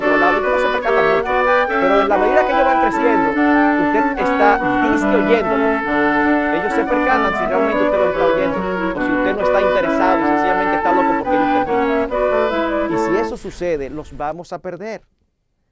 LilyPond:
<<
  \new Staff \with { instrumentName = "flute" } { \time 4/4 \tempo 4 = 144 d''2 e''4 fis''8 g''8~ | g''4 fis''4 g''4 a''4 | fis''8 g''8 a''4 fis''2 | e''2 fis''2~ |
fis''4. e''4 d''4 cis''8~ | cis''4. b'4 d''4 e''8~ | e''8 fis''4 g''8 a''4 g''4 | fis''8 e''8 d''4 e''8 d''8 cis''4 | }
  \new Staff \with { instrumentName = "oboe" } { \time 4/4 a'4 b'4 cis''4 d''4 | e''4 b'2 a'4~ | a'2 cis''4 fis'4 | b'4 a'2.~ |
a'8 d''4. cis''4 b'4~ | b'8 ais'4 fis'4 b'4. | a'2. b'4 | cis''4 b'2 a'4 | }
  \new Staff \with { instrumentName = "clarinet" } { \time 4/4 fis'2 g'4 fis'8 b'8 | a'8 g'8 fis'4 e'2 | d'2 cis'4 d'4~ | d'4 cis'4 d'2 |
e'8 d'8 cis'8 b8 cis'8 d'8 fis'8 g'8 | cis'8 fis'8 e'8 d'4 fis'4 e'8~ | e'4 d'4 e'4 d'4 | cis'4 fis'4 e'2 | }
  \new Staff \with { instrumentName = "bassoon" } { \time 4/4 d'4 b4 ais4 b4 | cis'4 dis'4 e'4 cis'4 | d'4. cis'8 b8 ais8 b8 a8 | g4 a4 d4 d'4 |
cis'8 b8 a8 gis8 ais8 b4 e8~ | e8 fis4 b,4 b4 cis'8~ | cis'8 d'4. cis'4 b4 | ais4 b8 a8 gis4 a4 | }
>>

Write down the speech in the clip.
otro lado, ellos no se percatan mucho. Pero en la medida que ellos van creciendo, usted está disque oyéndolos, ellos se percatan si realmente usted los está oyendo o si usted no está interesado y sencillamente está loco porque ellos terminen. Y si eso sucede, los vamos a perder.